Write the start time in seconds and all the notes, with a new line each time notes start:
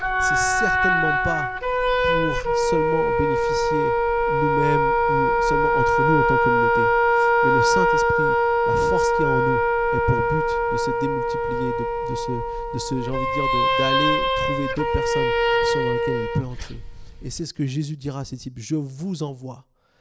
0.00 F#4
1.61 B4
2.44 A#4
13.12 C5
14.77 A#4